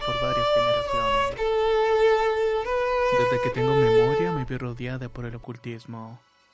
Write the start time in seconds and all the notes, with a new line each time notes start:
0.00 D5
0.88 C#5
1.37 A4
2.64 B4
3.56 A4